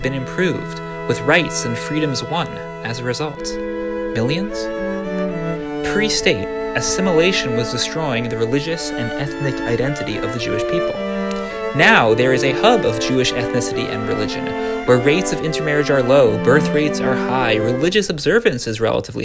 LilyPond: <<
  \new Staff \with { instrumentName = "violin" } { \time 4/4 \tempo 4 = 107 e''1~ | e''2 b'2 | cis''4 d''8 e''8 fis''4 e''4~ | e''2.~ e''8 fis''8~ |
fis''8 a''4 f''8 e''8 d''4 e''8~ | e''4. d''2~ d''8~ | d''8 e''4 f''2 e''8~ | e''4 d''2 c''4 | }
  \new Staff \with { instrumentName = "violin" } { \time 4/4 b'1~ | b'1 | a'1~ | a'1~ |
a'2~ a'8 d''4.~ | d''8 cis''4 a'2 g'8~ | g'4. a'4 g'4.~ | g'4 a'4 g'2 | }
  \new Staff \with { instrumentName = "viola" } { \time 4/4 gis'1~ | gis'2 e'2~ | e'4 d'2 cis'4~ | cis'2.~ cis'8 d'8~ |
d'8 e'4 d'8 e'8 f'4 ais'8~ | ais'8 a'8 g'8 f'4. e'8 d'8~ | d'8 c'2 d'4 c'8~ | c'4. b16 a16 b4 e'4 | }
  \new Staff \with { instrumentName = "cello" } { \time 4/4 e1~ | e2 gis2 | a8 g8 fis8 e8 d4 a4~ | a2.~ a8 d'8~ |
d'8 cis'4 d'8 c'8 ais8 a8 g8~ | g8 a4 d4 d'8 c'8 b8~ | b8 ais4 a4 b4 c'8~ | c'4 f4 g4 c4 | }
>>